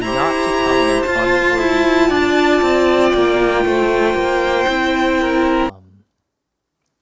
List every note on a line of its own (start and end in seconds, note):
0.00 1.03 E4
0.00 1.05 G4
0.00 2.08 C5
0.00 1.02 A#5
1.02 4.67 F4
1.02 1.58 F4
1.02 3.09 A5
1.58 2.09 E4
2.08 2.61 D4
2.08 3.64 D5
2.61 3.13 C4
3.09 3.64 A#3
3.09 5.68 G5
3.64 4.14 A3
3.64 5.20 C5
4.14 4.66 A#3
4.67 5.70 C4
4.67 5.70 E4
5.20 5.70 A#4